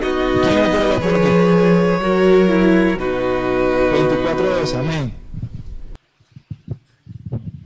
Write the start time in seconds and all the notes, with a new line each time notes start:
0.00 B3 D#4 F#4 D#5
0.52 B4
1.01 F3 G#4 C#5
1.98 F#3 F#4 A#4
2.47 E4
2.96 B2 D#4 F#4 B4